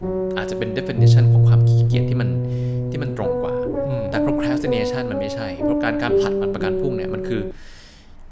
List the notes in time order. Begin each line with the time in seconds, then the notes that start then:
0.01 F#3
0.96 A#2
1.91 B2
3.22 B3
3.73 C#4
4.12 D4
4.65 B3
5.11 C#4
5.60 D4
6.08 G3
6.58 F#3